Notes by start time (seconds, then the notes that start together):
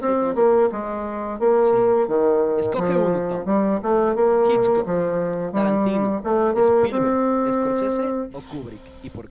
0.00 C4
0.34 A#3
0.71 G#3
1.39 A#3
2.07 D#3
2.77 F3
3.45 G3
3.82 A3
4.15 A#3
4.85 F3
5.52 G3
6.23 A3
6.54 A#3
6.91 C4